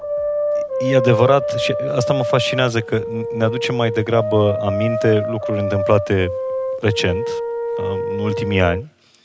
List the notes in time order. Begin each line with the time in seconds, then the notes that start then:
0.00 D5
0.68 C5
1.36 D5
2.75 A#4
4.09 D#5
5.40 D5
6.16 C5
6.81 A#4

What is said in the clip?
E adevărat și asta mă fascinează că ne aducem mai degrabă aminte lucruri întâmplate recent, uh, în ultimii ani,